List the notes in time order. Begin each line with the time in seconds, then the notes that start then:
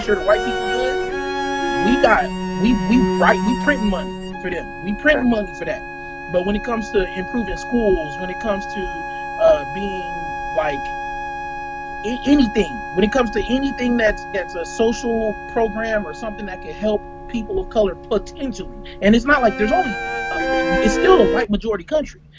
0.00 A#3 F#4 C#5 F#5
1.10 C#4 G#5
1.60 F4
2.17 F#3 F#4 A#5
4.31 C#4 F4 G#5
19.29 C4 G5
19.86 A#3
20.36 C4 E4 C5
20.92 A#4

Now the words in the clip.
sure the white people good, we got we we right we printing money for them. We print money for that. But when it comes to improving schools, when it comes to uh, being like anything, when it comes to anything that's that's a social program or something that can help people of color potentially. And it's not like there's only, uh, it's still a white majority country.